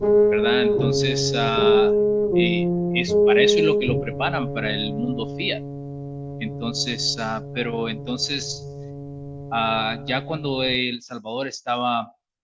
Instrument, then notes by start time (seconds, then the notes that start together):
tuba
0.00 G#3
0.78 C#3
1.55 G#3
2.31 F3
3.08 G#3
3.87 C#3